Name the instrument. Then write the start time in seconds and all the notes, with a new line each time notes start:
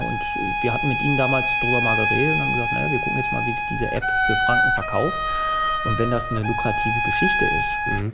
oboe
0.00 G#5
4.01 F#5
4.80 D#5
6.43 G#5